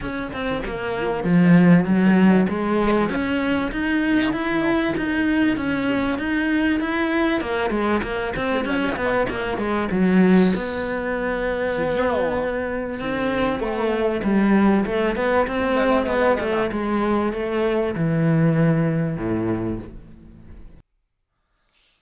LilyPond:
\new Staff \with { instrumentName = "cello" } { \time 4/4 \tempo 4 = 97 cis'8 c'8 ais4 f4 fis4 | gis4 cis'4 dis'4 e'4 | dis'4 cis'4 dis'4 e'4 | ais8 gis8 ais8 c'8 cis'8 b8 ais8 gis8 |
fis4 b2.~ | b4 c'4 a4 g4 | a8 b8 c'4 b8 a8 gis4 | a4 e2 a,4 | }